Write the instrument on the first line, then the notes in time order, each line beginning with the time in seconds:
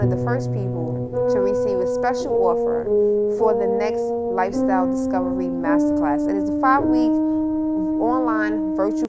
tuba
0.00 B2
1.12 B3
2.27 A#3
2.84 G#3
3.39 A#3
4.53 C4
5.63 D4
6.79 D#4